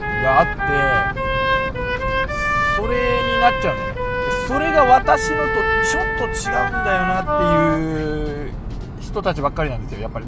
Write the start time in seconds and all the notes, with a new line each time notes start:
0.00 G#4
0.57 G4
1.15 C5
1.74 B4
1.99 C5
2.27 D5
2.82 C5
3.95 B4
4.49 G4
5.04 A4
6.43 G4
6.71 F#4
7.25 D4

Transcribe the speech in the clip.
があってそれになっちゃうんだよね。それが私のとちょっと違うんだよなっていう人たちばっかりなんですよやっぱり。